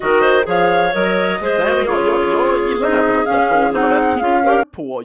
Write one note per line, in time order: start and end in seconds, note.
0.00 0.46 D#3
0.00 0.43 F#4
0.00 0.21 A#4
0.00 0.44 D#5
0.21 0.44 C5
0.43 0.92 F3
0.43 0.89 G#4
0.43 1.41 C#5
0.43 0.93 F5
0.93 1.40 F#3
0.93 1.40 A#4
0.93 1.86 D#5
1.40 1.86 G#3
1.40 1.62 G#4
1.40 1.85 C5
1.62 1.85 F#4
1.85 2.78 C#3
1.85 2.79 F4
1.85 4.41 G#4
1.85 2.79 C#5
2.78 3.25 C4
2.78 3.26 D#4
2.78 3.25 D#5
3.25 3.71 C#4
3.25 3.72 C#4
3.25 3.72 F5
3.71 4.19 C4
3.71 4.17 D#4
3.71 4.19 F#5
4.19 4.63 C#4
4.19 4.43 F4
4.19 4.63 F5
4.42 4.63 G4
4.42 4.63 A#4